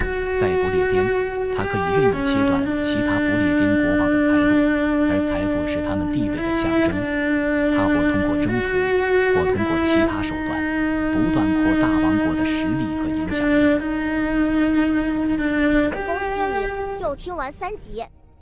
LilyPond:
\new Staff \with { instrumentName = "cello" } { \time 4/4 \tempo 4 = 113 fis'2. g'4 | cis'4 d'2.~ | d'1 | e'4 d'2. |
fis'2 e'4 dis'4~ | dis'1~ | dis'4 d'4 dis'2~ | dis'4 d'4 g'2 | }